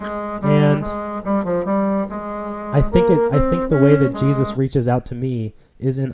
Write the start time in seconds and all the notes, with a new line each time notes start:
0.00 G#3
0.41 G3
0.80 G#3
1.24 G3
1.44 F3
1.65 G3
2.09 G#3
2.91 A#3
3.31 C4
3.69 C#4
4.13 G#3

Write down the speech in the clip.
And I think it I think the way that Jesus reaches out to me is in